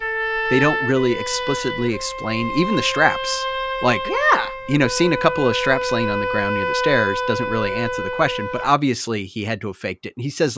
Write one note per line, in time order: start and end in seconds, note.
0.00 0.94 A4
0.94 1.91 B4
1.91 4.79 C5
4.79 8.66 B4